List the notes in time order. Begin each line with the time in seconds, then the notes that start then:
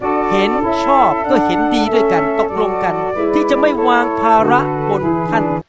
0.00 D4 F#4 A4 D5
0.60 C#4 E4 E5
1.23 D4 F#5
1.85 A3 C#4 E5
2.48 F#3 F#4 D5
3.13 G#3 E4 B4
3.74 A3 A4 C#5
4.35 D3 F#4 B4
4.98 E3 E4 G#4
5.28 D4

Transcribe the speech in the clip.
เห็นชอบก็เห็นดีด้วยกัน ตกลงกันที่จะไม่วางภาระบนท่าน